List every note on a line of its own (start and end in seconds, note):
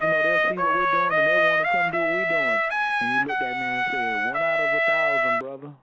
0.00 0.54 D#5
0.57 1.10 C#5
1.10 1.63 D#5
1.63 1.90 F5
1.92 2.70 E5
2.70 3.24 G#5
3.28 4.34 F#5
4.34 5.41 E5